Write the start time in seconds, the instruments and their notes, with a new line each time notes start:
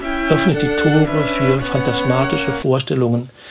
0.00 cello C#4, viola E4, violin E5 G5
0.52 cello D4, viola D4, violin A4 F#5
1.05 cello C#4, violin B4 E5
1.57 cello B3, viola C#4, violin C#5 F#5
2.10 cello A#3